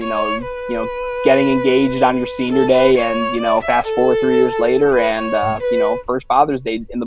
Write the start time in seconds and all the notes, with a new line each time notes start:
0.00 C#5
0.41 B4
2.50 A4
2.72 B4
2.96 C#5
3.38 D5
3.61 E5
3.83 A4
4.91 B4
5.16 C#5
5.59 B4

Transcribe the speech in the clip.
you know, you know getting engaged on your senior day and you know fast forward three years later and uh, you know first father's day in the